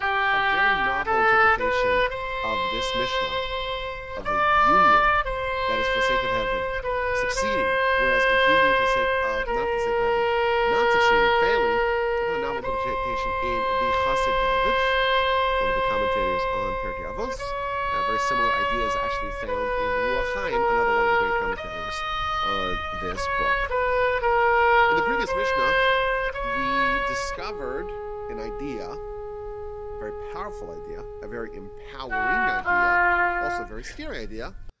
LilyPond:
\new Staff \with { instrumentName = "oboe" } { \time 4/4 \tempo 4 = 57 g'4 a'8 b'8 c''2 | d''4 c''4. b'8 c''4~ | c''4 ais'2. | c''1~ |
c''8 cis''2 b'4 ais'8~ | ais'8 dis''4. cis''8 b'8 ais'4 | c''4 cis''4 gis'2~ | gis'2~ gis'8 fis'8 f'4 | }